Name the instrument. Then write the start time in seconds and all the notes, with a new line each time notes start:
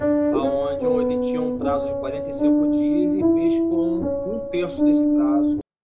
tuba
0.00 D4
0.41 C#4
0.80 B3
1.62 C#4
2.39 D4
3.20 E4
4.01 C#4
4.77 D4